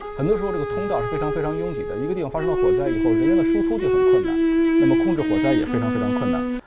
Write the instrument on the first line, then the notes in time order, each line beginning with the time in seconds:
viola
0.00 G#4
2.38 F#4
2.85 E4
3.79 F#4
4.23 E4
5.18 D#4
5.66 B3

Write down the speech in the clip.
很多时候这个通道是非常非常拥挤的，一个地方发生了火灾以后，人员的输出就很困难，那么控制火灾也非常非常困难。